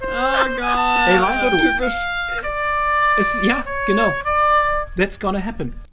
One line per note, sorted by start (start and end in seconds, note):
0.00 0.61 C5
0.61 0.76 G#5
0.76 1.22 A5
1.22 1.81 G5
1.81 2.42 F5
2.42 3.64 D5
3.65 4.24 C#5
4.24 4.85 D5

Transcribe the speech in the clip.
Oh Gott. Ey, weißt So du, typisch. es, ja, genau. That's gonna happen.